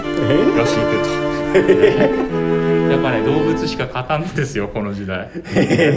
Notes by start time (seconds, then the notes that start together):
0.00 D3 D4 F4 D5
1.55 A4
1.91 C4
2.27 E3 B3 E4 G#4
3.03 A2 C4 A4